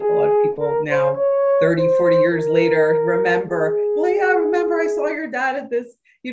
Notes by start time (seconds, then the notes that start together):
0.00 G#4
0.59 A#4
0.88 C5
1.14 C#5
1.76 C5
2.31 A#4
3.47 G#4